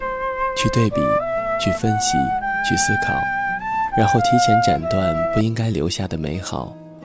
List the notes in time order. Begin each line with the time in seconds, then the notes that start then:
0.00 C5
0.90 D5
1.19 E5
1.80 F#5
2.41 G5
3.59 A5
3.91 G5
4.18 F5
4.81 E5